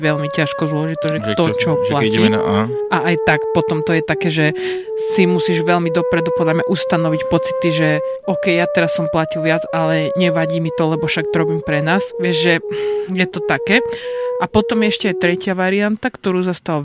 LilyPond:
\new Staff \with { instrumentName = "horn" } { \time 4/4 \tempo 4 = 124 cis''2 d''8 e''8 b'4 | a'4. gis'8 a'2~ | a'8 g'8 fis'4 a'2 | b'2 c''2~ |
c''4 d''2 dis''4 | cis''2 b'8 ais'8 gis'4 | cis''8 b'8 ais'4 gis'4 fis'8 gis'8 | ais'4 b'4 ais'4 fis'4 | }